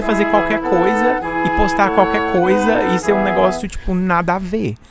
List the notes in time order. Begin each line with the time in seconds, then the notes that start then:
0.00 G#3 E4 G#4 E5
0.31 E3
0.61 B3 A4 F#5
0.90 D#4
1.21 E3 E4 G#4 G#5
1.81 A3 C#5 F#5
2.40 B3 D#4 B4
2.73 A4
3.01 E3 B3 G#4 E5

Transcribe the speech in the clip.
fazer qualquer coisa e postar qualquer coisa e ser um negócio, tipo, nada a ver,